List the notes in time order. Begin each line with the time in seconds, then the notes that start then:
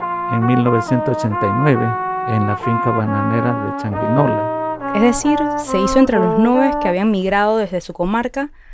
0.00 F4
0.41 F#4
0.65 F4
0.86 D#4
1.30 F4
1.73 F#4
2.61 F4
3.04 C#4
3.92 D#4
4.79 C#4
5.24 D4
5.65 C4
6.09 A3
6.52 D4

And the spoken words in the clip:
en 1989 en la finca bananera de Changuinola. Es decir, se hizo entre los noves que habían migrado desde su comarca